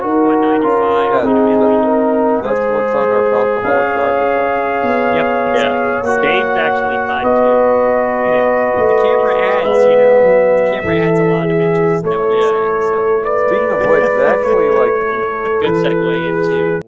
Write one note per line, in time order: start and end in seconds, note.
0.00 0.62 D#4
0.00 0.60 F#4
0.00 1.23 A#4
0.00 3.63 F#5
0.62 1.21 C#4
0.62 1.22 F4
1.21 2.41 C4
1.21 2.44 D#4
1.21 1.83 G#4
1.83 2.42 A#4
2.42 3.62 G#3
2.42 6.04 G#4
2.42 3.62 C5
3.63 4.82 C#4
3.63 7.21 C#5
3.63 6.03 F5
4.82 6.00 B3
6.00 7.20 A#3
6.00 9.64 F#4
6.00 7.23 F#5
7.21 8.73 B3
7.21 10.81 B4
7.21 9.62 D#5
8.76 9.62 A3
9.62 10.22 G#3
9.62 10.84 B3
9.62 12.03 E5
10.22 10.82 F#3
10.83 12.03 E3
10.83 16.82 E4
10.83 11.41 A4
11.41 12.01 G#4
12.03 13.83 A3
12.03 13.23 A4
12.03 13.24 C#5
13.23 15.03 B4
13.23 14.43 D5
13.85 14.43 G#3
14.43 15.63 A3
14.43 15.63 C#5
15.04 16.23 A4
15.64 16.82 E3
15.64 16.82 B4
16.23 16.82 G#4